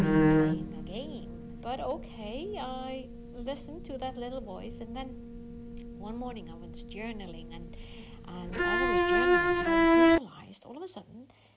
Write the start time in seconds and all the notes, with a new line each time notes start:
0.00 D#3
0.52 A#3
8.58 F4
9.65 E4